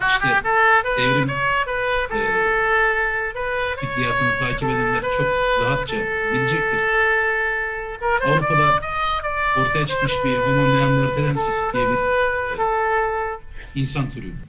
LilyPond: \new Staff \with { instrumentName = "oboe" } { \time 4/4 \tempo 4 = 143 fis'8 g'8 a'4 b'4 cis''4 | b'4 a'2. | b'4 cis''2 a'4 | b'2 a'2~ |
a'2. ais'8 c''8 | d''4 dis''4 d''4. c''8 | b'2. a'4 | b'2 a'2 | }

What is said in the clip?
işte evrim e, fikriyatını takip edenler çok rahatça bilecektir. Avrupa'da ortaya çıkmış bir Homo neanderthalensis diye bir e, insan türü